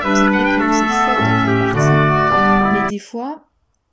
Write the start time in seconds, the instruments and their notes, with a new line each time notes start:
0.00 double bass G3, clarinet D4, trumpet B4, oboe E5
0.32 oboe F#5
0.45 oboe G5
0.58 double bass A3, trumpet A4, oboe E5
0.87 clarinet B3
1.17 double bass A2, clarinet C#4
1.47 trumpet G4
1.73 double bass D3, clarinet A3, trumpet F#4, oboe D5
2.31 double bass G3, clarinet B3, trumpet D4
2.63 trumpet E4